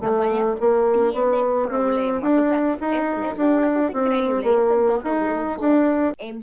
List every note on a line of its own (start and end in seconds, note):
0.00 0.56 A3
0.60 1.13 A#3
1.13 1.68 B3
1.70 2.21 C4
2.21 2.77 D4
2.80 3.36 D#4
3.36 3.92 D4
3.93 4.43 C4
4.43 4.98 A#3
5.03 5.59 D#4
5.60 6.14 D4